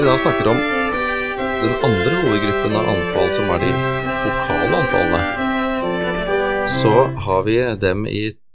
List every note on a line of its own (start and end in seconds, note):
0.00 0.49 E4
0.00 0.44 C#5
0.00 0.47 E5
0.06 0.47 G4
0.47 0.70 D4
0.47 0.92 A4
0.47 1.37 D5
0.47 0.91 F5
0.70 0.91 C4
0.91 1.35 B3
0.91 1.80 G4
0.91 1.36 G5
1.37 1.59 C4
1.37 3.14 C5
1.37 1.81 E5
1.59 1.79 B3
1.79 2.22 A3
1.79 2.25 F4
1.79 2.25 F5
2.22 2.67 G3
2.22 2.69 E5
2.28 2.70 G4
2.69 3.15 F3
2.69 3.14 A4
2.69 3.58 D5
3.15 3.59 G3
3.15 4.04 G4
3.15 3.58 B4
3.58 4.03 C3
3.58 4.02 C5
3.58 4.47 E5
4.03 4.47 C4
4.03 5.82 G4
4.47 5.36 B3
4.47 4.67 D4
4.47 5.14 G5
4.67 4.90 C4
4.93 5.34 D4
5.15 5.37 F5
5.34 6.00 C4
5.34 5.81 C4
5.34 5.81 E5
5.81 6.25 F3
5.81 6.25 A4
5.81 6.70 D5
6.03 6.14 B3
6.17 6.27 A3
6.25 6.68 G3
6.25 6.71 B3
6.25 7.14 G4
6.68 7.13 C3
6.68 7.15 E4
6.68 7.15 C5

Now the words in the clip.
vi da snakker om den andre hovedgruppen av anfall, som er de fokale anfallene, så har vi dem i